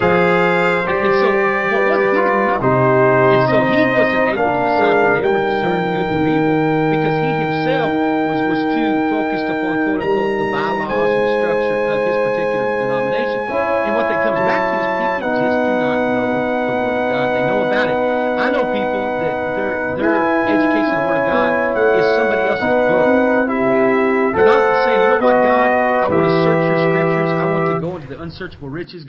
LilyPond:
<<
  \new Staff \with { instrumentName = "trumpet" } { \time 4/4 \tempo 4 = 69 f''4 d''2 c''4 | dis''4 f''4 g''2~ | g''2.~ g''8 ais''8~ | ais''8 gis''2.~ gis''8~ |
gis''8 a''4 fis''2~ fis''8~ | fis''2. gis''4~ | gis''4 fis''2 e''4 | fis''4 dis''4 e''2 | }
  \new Staff \with { instrumentName = "horn" } { \time 4/4 c''2 b'4 g'4 | c''4 ais'2.~ | ais'1~ | ais'8 c''2. cis''8~ |
cis''4. b'2~ b'8~ | b'1 | cis''2 b'4 g'4 | c''4 b'2. | }
  \new Staff \with { instrumentName = "trombone" } { \time 4/4 gis'4 g'4. f'8 dis'4~ | dis'4 d'4 dis'2~ | dis'1~ | dis'2.~ dis'8 e'8~ |
e'4. dis'2~ dis'8~ | dis'2. e'4~ | e'2 dis'4 e'4 | a'4 fis'4 g'2 | }
  \new Staff \with { instrumentName = "tuba" } { \time 4/4 f4 g2 c4 | c'4 ais8 gis8 g8 f8 dis4~ | dis4 dis'2~ dis'8 g8~ | g8 gis2. cis'8~ |
cis'8 fis4 b2~ b8~ | b2. e'8 dis'8 | cis'8 b8 a4 b8 c'4. | a4 b4 e2 | }
>>